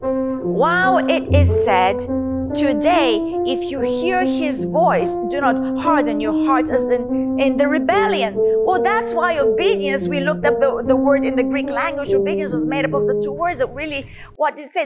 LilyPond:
\new Staff \with { instrumentName = "tuba" } { \time 4/4 \tempo 4 = 144 c'4 f4 c'4 f,8 a8 | b4 c'4 d'4 e'4 | f'4 b4 c'4 f4 | f'4 c'4 d'4 dis'4 |
b4 c'2 g4 | a4 ais4. a8 g4 | f4 ais4 c'2 | cis'4 g4 dis4 gis4 | }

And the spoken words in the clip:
While it is said, Today, if you hear his voice, do not harden your heart as in, in the rebellion. Well, that's why obedience, we looked up the, the word in the Greek language. Obedience was made up of the two words that really, what did it say?